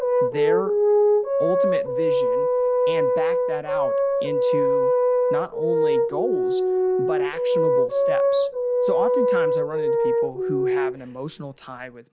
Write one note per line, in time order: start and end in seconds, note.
0.00 0.30 B4
0.32 0.62 A4
0.63 1.23 G#4
1.23 1.84 C#5
1.85 3.64 B4
3.64 4.25 C#5
4.25 5.46 B4
5.52 6.10 A#4
6.10 7.31 F#4
7.33 7.88 B4
7.88 8.49 C#5
8.52 9.70 B4
9.70 10.31 A#4
10.34 10.95 F#4